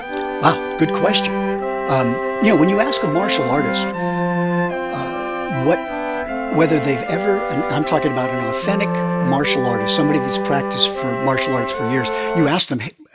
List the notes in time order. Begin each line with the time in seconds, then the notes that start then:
0.00 B3 D4 G4 G5
0.82 G3 G4 B4
1.58 C4 C5 E5
2.76 A#3
3.12 A3 C4 F5
3.56 G3
3.93 F3 F4 A5
4.70 C4 G5
5.10 D5
5.49 E4 E5
5.86 B3 D4
6.24 A3 C4 F5
7.03 B3 G4 D5
7.82 C4 C5 E5
8.61 F3 A4 D5
9.37 G3 G4 B4
10.93 C4 C5 E5
11.72 A3 A4 F#5